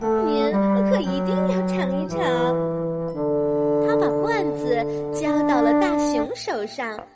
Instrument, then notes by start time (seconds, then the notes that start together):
bassoon
0.00 A3
0.50 G3
1.04 F#3
2.08 E3
3.13 D3
5.23 D4